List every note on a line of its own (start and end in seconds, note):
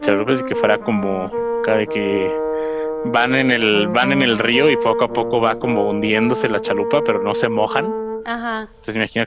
0.00 0.24 D4
0.24 0.51 C4
0.51 0.77 A#3
0.80 1.30 G#3
1.30 1.83 A#3
1.85 3.71 D#3
3.71 3.98 F3
3.99 4.26 G3
4.28 4.51 G#3
4.51 5.04 A#3
5.07 5.60 A#2
5.60 6.11 D#3
6.11 6.63 A3
6.63 7.67 A#3
7.67 8.20 A3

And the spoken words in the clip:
chalupas y que fuera como acá de que van en el van en el río y poco a poco va como hundiéndose la chalupa, pero no se mojan. Ajá. Entonces me imagino